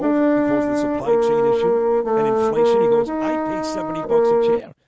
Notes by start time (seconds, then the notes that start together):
0.00 D4
1.05 A#3
2.03 A3
2.54 A#3
3.05 D#4
4.08 A#3